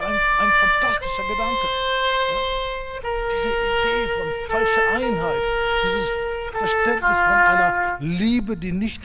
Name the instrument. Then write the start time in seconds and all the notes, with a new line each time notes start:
oboe
0.00 D5
1.01 C5
3.03 A#4
4.48 A4
5.01 A#4
6.53 A4
7.01 F4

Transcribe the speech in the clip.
ein, ein fantastischer Gedanke. Ja? Diese Idee von falscher Einheit, dieses Verständnis von einer Liebe, die nicht